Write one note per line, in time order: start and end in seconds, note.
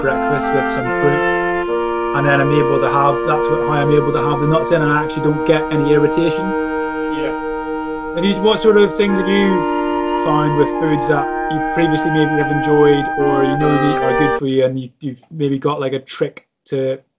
0.00 0.85 A3
0.00 0.82 C4
0.00 0.42 F4
0.00 1.64 F5
0.42 0.83 G4
0.82 1.66 F3
0.82 4.93 F4
0.82 1.65 A4
1.66 4.95 A#3
1.66 13.59 A#4
1.66 4.94 D5
4.94 8.25 D#3
4.94 9.04 D#4
4.94 9.05 G5
8.26 9.07 D#4
9.04 11.11 D4
9.04 11.51 F4
9.04 9.46 G#5
9.47 10.70 A#5
10.72 11.13 G#5
11.11 13.16 D#4
11.11 14.39 G5
11.53 13.16 D#4
13.16 13.58 D4
13.16 13.57 F4
13.58 13.99 C4
13.58 14.39 G4
13.58 14.00 D#5
13.99 14.39 A#3
13.99 14.39 D5